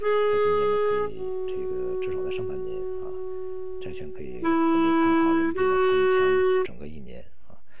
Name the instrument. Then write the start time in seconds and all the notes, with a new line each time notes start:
clarinet
0.00 G#4
1.09 F#4
4.41 E4
5.54 F#4